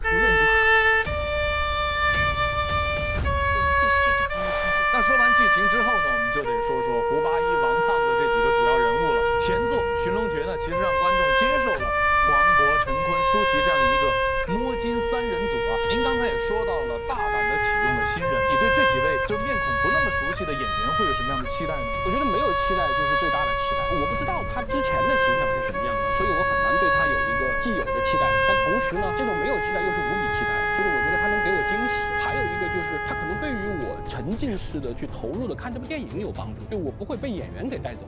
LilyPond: \new Staff \with { instrumentName = "oboe" } { \time 4/4 \tempo 4 = 56 a'4 d''2 cis''4 | d''2 ais'2~ | ais'2 c''4 d''4 | c''4. ais'2~ ais'8 |
gis'4 c''4 cis''4 dis''4 | cis''2. c''4 | cis''2 c''4 gis'4~ | gis'1 | }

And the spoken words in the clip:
无论如何。必须找到陆成柱。那说完剧情之后呢，我们就得说说胡八一、王胖子这几个主要人物了。前作《寻龙诀》呢，其实让观众接受了黄渤、陈坤、舒淇这样的一个摸金三人组啊。您刚才也说到了，大胆的启用了新人。你对这几位就是面孔不那么熟悉的演员会有什么样的期待呢？我觉得没有期待就是最大的期待。我不知道他之前的形象是什么样的，所以我很难对他有一个既有的期待。但同时呢，这种没有期待又是无比期待，就是我觉得他能给我惊喜。还有一个就是他可能对于我沉浸式的去投入的看这部电影有帮助，就我不会被演员给带走。